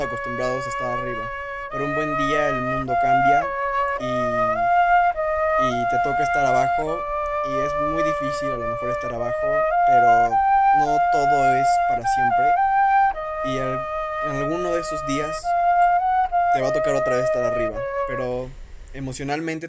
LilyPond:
\new Staff \with { instrumentName = "flute" } { \time 4/4 \tempo 4 = 105 cis''2. dis''4~ | dis''4 f''4 cis''4 dis''4 | f''4 dis''4 f''2 | d''1 |
dis''4 f''4 g''4 f''4~ | f''4 g''8 f''8 g''4 dis''4~ | dis''2. f''4 | fis''8 f''8 dis''2 cis''4 | }